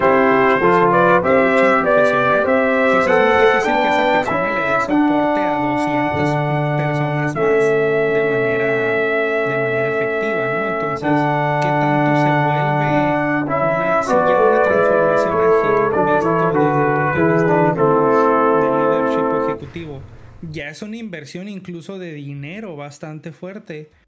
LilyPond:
<<
  \new Staff \with { instrumentName = "trumpet" } { \time 4/4 \tempo 4 = 98 c''4. d''8 e''4 d''4 | e''4 fis''4 g''4 e''4 | fis''1 | e''1~ |
e''2 fis''2~ | fis''2 e''4 d''4~ | d''4 cis''4 d''8 cis''8 b'4~ | b'4 a'2. | }
  \new Staff \with { instrumentName = "horn" } { \time 4/4 g'4 a'8 b'8 c''4 d''4 | c''2 b'4 a'4~ | a'1~ | a'1~ |
a'1~ | a'2. b'4~ | b'4 a'2. | gis'4 e'2. | }
  \new Staff \with { instrumentName = "trombone" } { \time 4/4 e'4 f'4 g'2~ | g'4 a'4 d'4 e'4 | d'1 | cis'1~ |
cis'2 d'2~ | d'2 e'4 fis'4 | e'2 d'8 e'8 fis'4 | e'8 d'8 c'2. | }
  \new Staff \with { instrumentName = "tuba" } { \time 4/4 c'4 f4 c'4 b4 | c'4 b8 a8 b4 cis'4 | d'2 d2 | a1~ |
a2 d2~ | d4 d'4 cis'4 b8 a8 | gis4 a8 gis8 fis8 e8 d4 | e4 a2. | }
>>